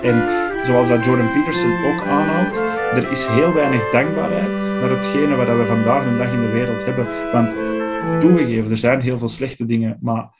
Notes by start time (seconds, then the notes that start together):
0.00 D4 F4 B4 F5
0.26 A4
0.49 E4 G4 G5
1.00 C4 C5
1.51 F3 F4 A5
1.77 E4
1.99 G3 D4 B4 G5
2.51 A3 A4 C5 F5
2.75 B3 D5
3.02 C4 G4 E5
3.26 C5
3.50 F#3 A4 D5
4.00 G3 G4 B4
7.00 G#3 E4 E5
7.54 A3 C5
7.78 A4
8.01 E3 B4
8.26 G#4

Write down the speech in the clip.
En zoals dat Jordan Peterson ook aanhaalt, er is heel weinig dankbaarheid naar hetgene wat we vandaag de dag in de wereld hebben. Want toegegeven, er zijn heel veel slechte dingen, maar